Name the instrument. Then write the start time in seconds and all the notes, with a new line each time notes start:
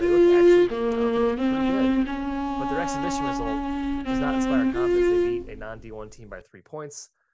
viola
0.00 F4
0.70 A#3
1.37 C4
2.06 C#4
4.04 C4
4.74 F4